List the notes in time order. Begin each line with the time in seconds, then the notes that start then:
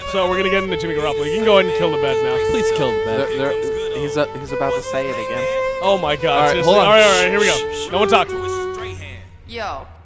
0.00 C#5
0.67 A4
4.48 B4
4.82 C5
6.18 B4
6.87 A4
7.91 G4
8.27 F#4